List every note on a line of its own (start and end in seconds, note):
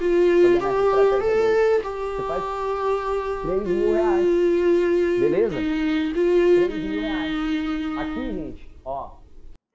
0.00 0.60 F4
0.60 1.20 G4
1.20 1.81 A4
1.83 3.65 G4
3.65 5.48 F4
5.51 6.13 D#4
6.15 6.69 F4
6.69 8.52 D#4